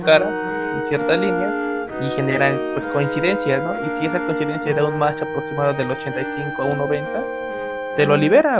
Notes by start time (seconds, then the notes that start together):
0.00 F#3 D#4 A#4 F#5
0.50 G#3
0.92 A#3 D4 F5
1.40 G#4
1.87 B3 D#4 F#4 D#5
2.35 A#3
2.81 G#3 B4 F5
3.74 A#3 D4 A#4
4.68 D#3 D#4 G5
5.63 D#4
6.09 D4
6.56 C4 C5
7.03 A#3
7.49 G#3
7.97 G3